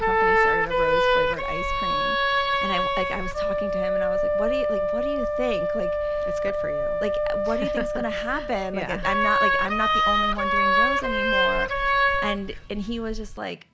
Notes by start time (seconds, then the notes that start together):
0.00 A4
0.70 B4
1.37 C#5
3.34 D5
9.02 C#5
9.68 D#5
10.37 C#5
11.02 C5
11.69 C#5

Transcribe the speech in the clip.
company started a rose flavored ice cream and i like i was talking to him and i was like what do you like what do you think like It's good for you. like what do you think's going to happen like Yeah. i'm not like i'm not the only one doing rose anymore and and he was just like